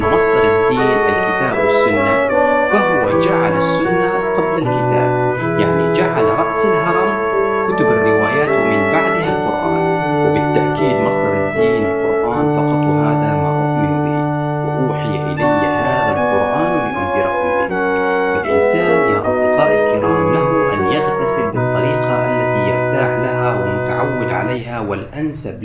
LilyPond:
<<
  \new Staff \with { instrumentName = "trumpet" } { \time 4/4 \tempo 4 = 78 cis''4 dis''4 e''4 d''4 | cis''2 b'2 | cis''2 d''4 e''4 | fis''2 e''2 |
fis''1 | a''4 gis''2 fis''4 | e''4 dis''4 cis''2 | b'1 | }
  \new Staff \with { instrumentName = "horn" } { \time 4/4 a'2 b'8 cis''4 b'8~ | b'4 ais'4 fis'4 gis'4 | a'1~ | a'8 g'8 a'8 fis'8 b'4 a'4~ |
a'1 | d''2 cis''8 b'8 ais'4 | gis'4 fis'8 b'4. ais'4 | fis'1 | }
  \new Staff \with { instrumentName = "trombone" } { \time 4/4 e'4 fis'4 e'8 cis'8 d'8 fis'8 | g'8 cis'8 fis'8 e'8 d'4 e'4~ | e'2 a4 cis'4 | d'2. cis'4 |
d'1 | fis'2 f'4 cis'4 | b8 cis'8 dis'4 gis'4 fis'8 e'8 | dis'1 | }
  \new Staff \with { instrumentName = "tuba" } { \time 4/4 a4 gis8 fis8 gis8 ais8 b4 | e4 fis4 b,4 e4 | a4. g8 fis4 g4 | fis8 e8 d4 g4 a4 |
d1 | d'8 cis'8 b4 cis'4 fis4 | gis8 ais8 b8 gis8 e8 cis8 fis4 | b,1 | }
>>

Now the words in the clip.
مصدر الدين الكتاب والسنة فهو جعل السنة قبل الكتاب. يعني جعل رأس الهرم كتب الروايات ومن بعدها القرآن. وبالتأكيد مصدر الدين القرآن فقط وهذا ما أؤمن به. وأوحي إلي هذا القرآن لأنذركم به. فالإنسان يا أصدقائي الكرام له أن يغتسل بالطريقة التي يرتاح لها ومتعود عليها والأنسب